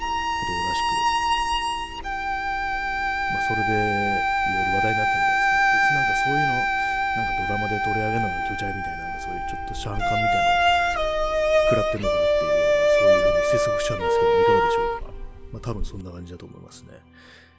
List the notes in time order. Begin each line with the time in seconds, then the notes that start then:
0.00 A#5
2.03 G5
9.99 F5
10.95 D#5
12.02 D5
13.99 A#4